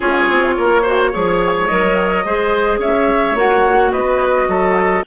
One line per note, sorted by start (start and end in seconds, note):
0.00 0.28 C#4
0.00 0.83 F4
0.00 0.54 G#4
0.00 1.66 C#5
0.28 0.56 C4
0.57 1.13 A#3
0.57 0.81 A#4
0.81 1.12 F#4
0.81 1.09 C5
1.12 1.70 F3
1.12 1.68 G#4
1.12 2.25 C#5
1.66 2.24 F#3
1.66 2.25 A#4
1.66 2.78 D#5
2.24 2.78 G#3
2.24 3.36 G#4
2.24 2.79 C5
2.78 3.34 C#4
2.78 3.91 C#5
2.78 3.37 E5
3.35 3.91 A#3
3.35 5.03 F#4
3.35 3.91 F#5
3.91 4.48 B3
3.91 4.47 B4
3.91 5.03 D#5
4.48 5.03 F#3
4.48 5.03 A4